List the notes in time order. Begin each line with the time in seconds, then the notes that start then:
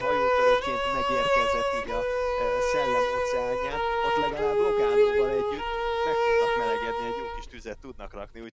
0.00 B4
0.61 C#5
1.88 B4
3.70 A#4
4.36 G#4
5.57 A#4